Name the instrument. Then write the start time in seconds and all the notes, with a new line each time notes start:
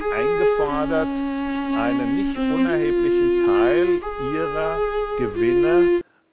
viola
0.00 G#4
0.68 C#4
2.35 C4
2.68 F4
4.01 G#4
5.35 F4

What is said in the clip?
eingefordert, einen nicht unerheblichen Teil ihrer Gewinne